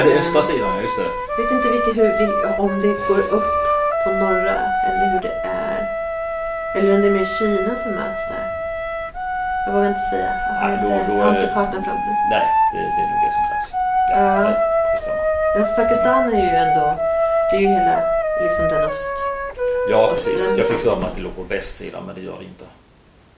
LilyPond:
\new Staff \with { instrumentName = "flute" } { \time 4/4 \tempo 4 = 92 b'2 d''4 e''8 d''16 e''16 | cis''4 d''4 e''4 fis''4 | e''1~ | e''2 fis''2~ |
fis''2 gis''4 a''8 gis''8~ | gis''4 fis''4 e''4 dis''4 | e''4 fis''4 e''4 fis''8 e''8 | dis''4 cis''4 b'4 ais'4 | }